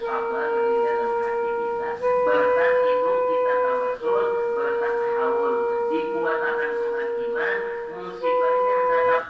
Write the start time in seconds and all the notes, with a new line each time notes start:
0.00 A#4
1.99 B4
3.98 A#4
8.20 B4